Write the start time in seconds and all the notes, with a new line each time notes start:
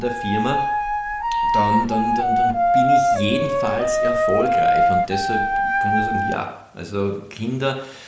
0.00 G#5
1.21 A#5
1.89 G#5
2.20 F#5
2.52 F5
3.15 C#5
3.78 D#5
4.42 F5
5.09 G5